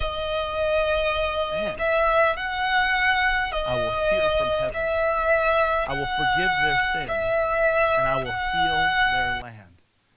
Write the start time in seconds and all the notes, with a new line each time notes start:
0.00 D#5
1.79 E5
2.36 F#5
3.51 D#5
4.73 E5
5.88 F#5
7.07 E5
8.24 F#5